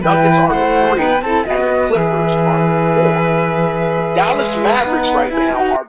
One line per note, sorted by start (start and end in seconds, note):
0.00 0.50 E3
0.00 0.94 E4
0.00 0.49 B4
0.00 0.47 G5
0.47 0.97 A3
0.47 0.99 C5
0.47 0.95 F#5
0.94 1.21 B3
0.94 1.18 D#4
0.94 1.23 B4
0.94 1.21 G5
1.21 1.45 C4
1.21 1.45 E4
1.21 1.46 A4
1.21 1.44 A5
1.44 1.94 B3
1.44 1.93 F#4
1.44 5.76 B4
1.44 1.92 D#5
1.92 4.32 E3
1.92 4.81 G#4
1.92 4.79 E5
4.32 4.80 G#3
4.79 5.28 B3
4.79 5.29 D#4
4.79 5.27 F#5
5.28 5.52 E4
5.28 5.53 E4
5.28 5.54 G#5
5.53 5.76 D#4
5.53 5.76 F#4
5.53 5.76 F#5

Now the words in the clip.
Nuggets are the three and the Clippers are the four. The Dallas Mavericks right now are